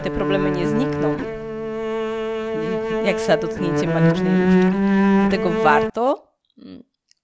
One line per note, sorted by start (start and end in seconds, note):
0.00 1.18 D3
1.21 3.56 A3
3.57 3.86 D3
3.86 4.14 E3
4.14 4.72 F#3
4.72 5.31 G3
5.32 5.90 A3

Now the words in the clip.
Te problemy nie znikną. Jak za dotknięciem magicznej różdżki. Dlatego warto mm,